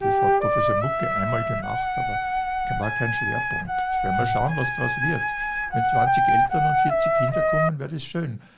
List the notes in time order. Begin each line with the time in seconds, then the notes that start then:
0.00 G4
0.40 D5
0.81 E5
1.62 F#5
2.82 G#5
3.66 F#5
4.47 G#5
5.70 F#5
6.06 G5
6.49 F#5
6.89 E5
7.31 D#5